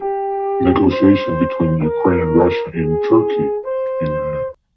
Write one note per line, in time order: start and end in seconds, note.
0.00 0.89 G4
0.89 1.80 C5
1.81 2.72 A#4
2.74 3.64 G#4
3.64 4.55 C5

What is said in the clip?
negotiation between Ukraine and Russia in Turkey in uh,